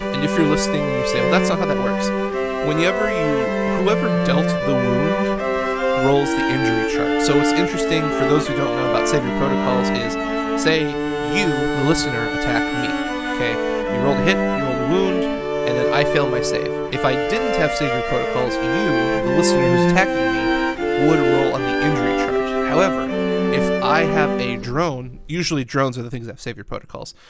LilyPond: <<
  \new Staff \with { instrumentName = "violin" } { \time 4/4 \tempo 4 = 78 d''2. e''4~ | e''4 d''2 e''8 f''8 | g''4 f''4 e''4 d''4 | e''2 fis''2~ |
fis''2 e''4. d''8~ | d''2 f''2 | g''4 a''4 g''4 f''4 | g''8 f''8 e''4 d''2 | }
  \new Staff \with { instrumentName = "violin" } { \time 4/4 b'4 c''4 b'4 c''4~ | c''2 b'4 c''4 | ais'8 a'2 g'8 f'4 | ais'4 a'2.~ |
a'4 b'2 a'4~ | a'2 d''2 | c''2~ c''8 ais'8 a'4 | g'2 a'4 g'4 | }
  \new Staff \with { instrumentName = "viola" } { \time 4/4 g'4 a'4 g'2 | a'2 g'2 | e'4 d'4 cis'4 d'4~ | d'4 cis'4 d'2~ |
d'2. cis'4 | fis'2 a'4 ais'4 | e'4 f'4 e'4 f'4 | d'4 c'2 b4 | }
  \new Staff \with { instrumentName = "cello" } { \time 4/4 g4. fis8 g4 c'8 b8 | a8 g8 f4 g4 c'4 | cis'4 d'4 a4 ais8 a8 | g4 a4 d2 |
d'8 cis'8 b8 a8 g4 a4 | d2 d'8 c'8 ais8 a8 | ais8 a8 g8 f8 c'4 d'4 | b4 c'4 fis4 g4 | }
>>